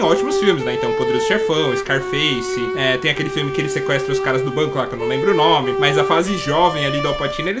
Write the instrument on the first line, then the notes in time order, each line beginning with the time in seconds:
violin
0.00 G4
0.59 A4
1.54 G4
1.86 F#4
3.14 G4
4.98 A4
5.61 G4
6.25 D5